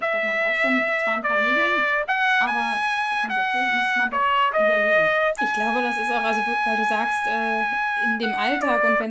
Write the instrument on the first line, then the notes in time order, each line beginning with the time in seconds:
trumpet
0.01 E5
1.22 D5
2.07 F#5
2.46 G#5
3.29 F#5
4.11 C#5
4.52 D#5
5.36 G#5
8.22 F#5
8.61 D5